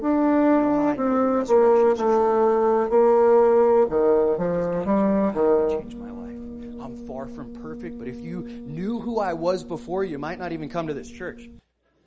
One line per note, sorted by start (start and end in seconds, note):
0.00 0.96 D4
0.96 1.44 C4
1.47 1.95 A#3
1.97 2.89 A3
2.89 3.86 A#3
3.89 4.37 D#3
4.37 4.84 F3
4.84 5.33 G3
5.33 5.79 D#3
5.79 11.59 A#3